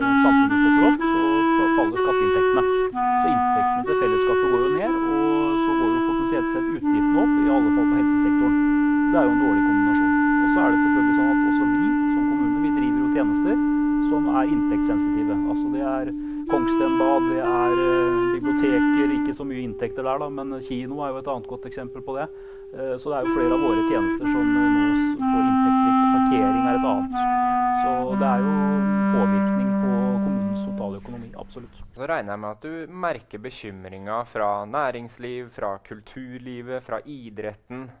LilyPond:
\new Staff \with { instrumentName = "clarinet" } { \time 4/4 \tempo 4 = 62 cis'8 d'8 e'4 fis'4 b4 | fis'4 e'2 d'4~ | d'1~ | d'1~ |
d'4 e'4 f'4 d'4 | g'1 | e'4 d'4 c'2 | b4 g2. | }